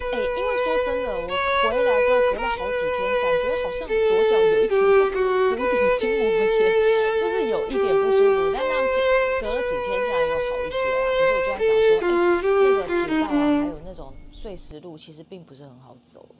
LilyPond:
\new Staff \with { instrumentName = "violin" } { \time 4/4 \tempo 4 = 140 b'2. cis''4 | b'4. ais'8 b'2~ | b'4 a'2 g'4 | fis'4 b'4 a'2~ |
a'2 g'2 | c''2 b'2~ | b'4 c''2 a'4 | f'4 g'4 f'8 dis'8 d'4 | }